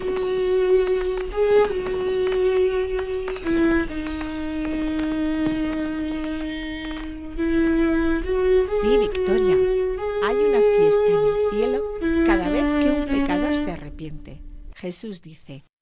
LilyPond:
\new Staff \with { instrumentName = "viola" } { \time 4/4 \tempo 4 = 140 fis'2. gis'4 | fis'1 | e'4 dis'2.~ | dis'1~ |
dis'4~ dis'16 e'2 fis'8.~ | fis'16 gis'4 fis'2 gis'8.~ | gis'1 | e'4 d'4. cis'8 d'4 | }